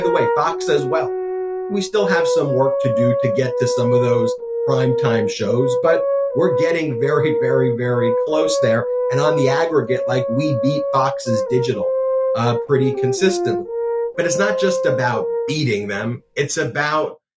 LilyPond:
\new Staff \with { instrumentName = "horn" } { \time 4/4 \tempo 4 = 123 ais'4 fis'2. | b'4 cis''2 b'4~ | b'4 ais'2 b'4 | cis''4 b'4 ais'2 |
b'4 cis''4 b'2 | cis''2. c''8 ais'8 | c''4. ais'8 gis'8 g'8 f'4 | ais'4 c''2 ais'4 | }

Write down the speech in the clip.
the way, Fox as well we still have some work to do to get to some of those primetime shows, but we're getting very, very, very close there. And on the aggregate, like we beat Fox's digital uh, pretty consistently. But it's not just about beating them. It's about